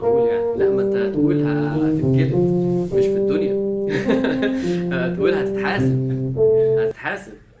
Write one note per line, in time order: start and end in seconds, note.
0.01 0.58 A#3
0.58 1.14 G3
1.14 1.72 D3
1.72 2.00 D#3
2.01 2.30 C3
2.32 2.90 F3
2.91 4.05 G3
4.05 4.62 C4
4.62 5.18 F3
5.18 5.76 G3
5.77 6.35 C3
6.36 6.91 A3